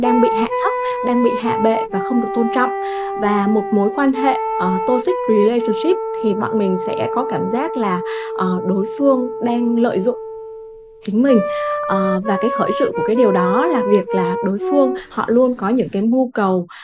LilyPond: \new Staff \with { instrumentName = "saxophone" } { \time 4/4 \tempo 4 = 128 a'4 b'2 a'4 | g'1~ | g'8. a'2 b'4 a'16~ | a'1~ |
a'1~ | a'1 | d''2 cis''4. ais'8 | b'2 ais'4 fis'4 | }